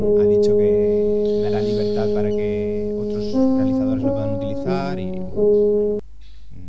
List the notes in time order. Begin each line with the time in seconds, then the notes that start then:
0.00 G#3
3.32 C4
4.02 C#4
4.65 F#3
5.35 G#3